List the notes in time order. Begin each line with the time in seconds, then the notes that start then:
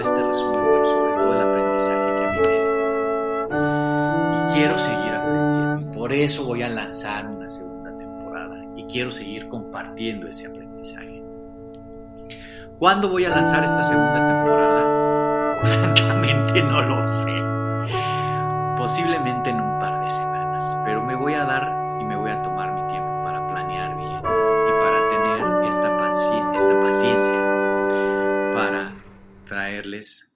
0.00 B3 D4 F#4 D5
0.62 A3
1.15 G3 B4 E5
2.33 A3 C#4 A4
3.49 D3 D4 F#5
4.08 E3
4.63 F#3
5.23 D3
5.78 A3 C#4 E5
13.25 E3 D4 F#5
13.86 D3
14.41 A3 E5
15.59 A2 C#4
17.90 D3 F#4 D5
24.23 A3 E4 C#5
25.41 F#3 D4 D5
26.54 G3 G4 B4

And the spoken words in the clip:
este resumen, pero sobre todo el aprendizaje que a mí me dejó. Y quiero seguir aprendiendo y por eso voy a lanzar una segunda temporada y quiero seguir compartiendo ese aprendizaje. ¿Cuándo voy a lanzar esta segunda temporada? Francamente no lo sé. Posiblemente en un par de semanas, pero me voy a dar y me voy a tomar mi tiempo para planear bien y para tener esta, esta paciencia para traerles